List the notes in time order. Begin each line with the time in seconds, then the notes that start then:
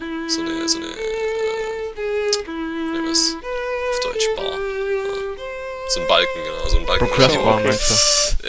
0.00 E4
0.95 A4
1.95 G#4
2.46 E4
3.42 B4
4.13 A4
4.38 G4
5.37 C5
6.82 B4
7.31 C5
7.79 D5